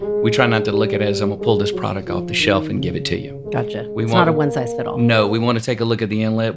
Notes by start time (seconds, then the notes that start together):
0.00 G#3
0.68 G3
1.39 G#3
1.71 F#3
2.07 F3
2.39 D#3
2.76 C#3
3.44 G#3
4.14 A#3